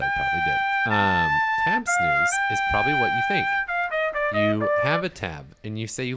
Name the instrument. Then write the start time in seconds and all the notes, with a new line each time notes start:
trumpet
0.00 G5
0.90 A5
1.86 F5
2.31 G5
3.67 F5
3.90 D#5
4.13 D5
4.33 D#5
4.60 D5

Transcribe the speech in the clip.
I probably did. Um, tab snooze is probably what you think. You have a tab and you say, you